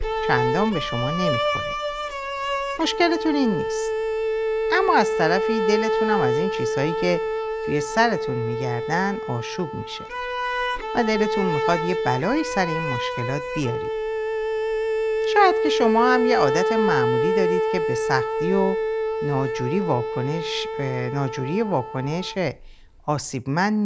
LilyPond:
\new Staff \with { instrumentName = "violin" } { \time 4/4 \tempo 4 = 86 a'4 d''2 cis''4 | a'1~ | a'1~ | a'2~ a'8 b'4 a'8~ |
a'4. b'2 a'8~ | a'1~ | a'1~ | a'1 | }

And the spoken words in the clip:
چندان به شما نمی‌خوره. مشکلتون این نیست. اما از طرفی دلتونم از این چیزهایی که توی سرتون میگردن آشوب میشه و دلتون می‌خواد یه بلایی سر این مشکلات بیارید. شاید که شما هم یه عادت معمولی دارید که به سختی و ناجوری واکنش ناجوری واکنش آسیبمند